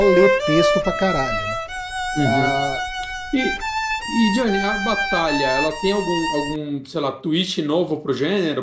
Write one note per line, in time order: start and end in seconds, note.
0.00 0.39 C5
0.39 0.81 D5
0.84 1.68 E5
1.68 3.37 F#5
3.37 3.58 G5
3.60 4.01 A5
4.01 4.43 A#5
4.47 5.27 G5
5.27 5.69 A5
5.70 6.55 A#5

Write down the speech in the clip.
ler texto pra caralho, né? Uhum. Ah, e, e, Johnny, a batalha, ela tem algum, algum, sei lá, twist novo pro gênero?